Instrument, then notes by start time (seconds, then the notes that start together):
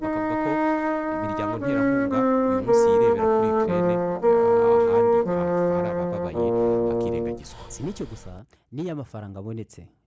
bassoon
0.00 D#4
1.59 C#4
2.09 C4
2.66 A#3
3.16 A3
3.67 F3
4.21 A#3
5.24 F3
6.32 A#2